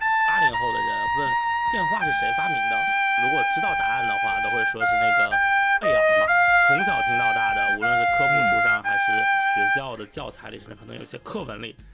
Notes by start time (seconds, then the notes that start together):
0.00 A5
0.52 A#5
2.00 G5
4.79 F5
5.30 G5
5.82 D#5
6.27 F5
6.77 G5
7.81 F5
8.83 G5